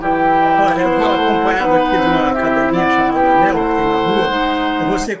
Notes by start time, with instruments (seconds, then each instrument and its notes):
0.00 bassoon E3, clarinet E4, oboe G4, flute G5
0.77 bassoon B3, oboe C5, flute F#5
1.15 bassoon A3
1.58 bassoon B3, clarinet D#4, oboe B4
1.95 bassoon C4
2.32 clarinet E4, oboe G4, flute E5
2.72 oboe D5, flute F#5
3.12 bassoon B3, oboe G4, flute G5
3.51 bassoon A3, oboe C5, flute F#5
4.28 bassoon G#3, clarinet D#4